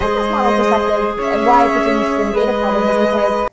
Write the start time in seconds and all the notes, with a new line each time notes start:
0.00 G#3 G#4 C5 D#5
1.17 C#4 C#5 E5
2.31 G#3 B4 D#5